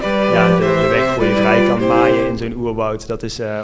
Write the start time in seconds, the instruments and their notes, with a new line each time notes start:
0.00 cello G3, viola G4, violin B4 D5
0.31 cello F3
0.61 cello E3, violin C5 E5
0.90 cello C3
1.17 cello G3, viola F4, violin B4 D5
1.34 viola E4
1.47 viola F4
1.78 cello C3, viola E4, violin G4 C5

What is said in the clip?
ja, de, de weg voor je vrij kan maaien in zo'n oerwoud, dat is uh,